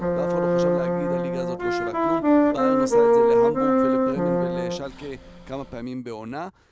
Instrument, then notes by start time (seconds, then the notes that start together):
bassoon
0.00 F3
1.58 F4
1.92 E4
2.21 D4
2.56 C4
2.89 A#3
3.53 C4
4.15 F3